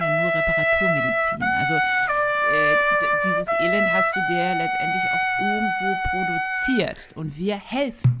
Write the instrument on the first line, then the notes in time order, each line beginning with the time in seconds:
trumpet
0.00 E5
1.40 F#5
2.07 D5
3.47 E5
4.12 F#5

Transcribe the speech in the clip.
ja nur Reparaturmedizin. Also äh, dieses Elend hast du dir letztendlich auch irgendwo produziert und wir helfen